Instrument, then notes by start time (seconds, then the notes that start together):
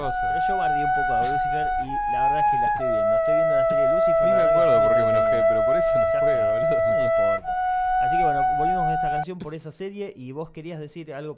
flute
0.00 F#5
1.86 G#5
2.78 E5
7.41 F#5